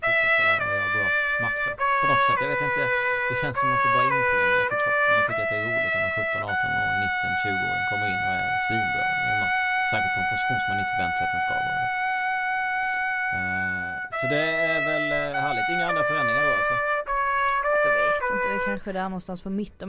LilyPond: \new Staff \with { instrumentName = "trumpet" } { \time 4/4 \tempo 4 = 102 e''4 d''2 cis''4 | b'2 cis''4 b'4 | d''4 e''2 fis''4~ | fis''1~ |
fis''1~ | fis''1 | e''2 fis''4 d''4~ | d''4 cis''4 d''4 b'4 | }